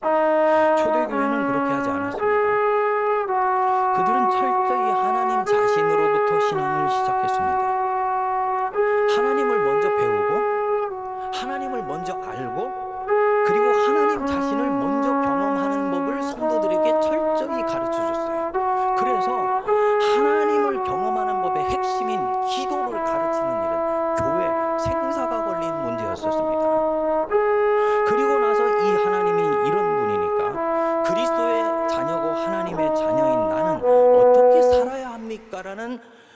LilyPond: \new Staff \with { instrumentName = "trombone" } { \time 4/4 \tempo 4 = 55 dis'4 cis'4 gis'4 fis'4~ | fis'4 gis'4 fis'2 | gis'2 fis'2 | gis'4 cis'2 dis'4 |
e'4 fis'4 gis'4 fis'4~ | fis'4 e'2. | dis'4 gis'2. | e'2 dis'4 b4 | }